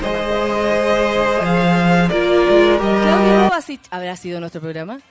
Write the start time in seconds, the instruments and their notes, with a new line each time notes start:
0.00 cello G#3, viola G#4, violin C5 D#5
1.40 cello F3, violin F5
2.09 cello A#3, viola F4, violin A#4 D5
2.49 cello G#3
2.78 cello G3, viola G4, violin D#5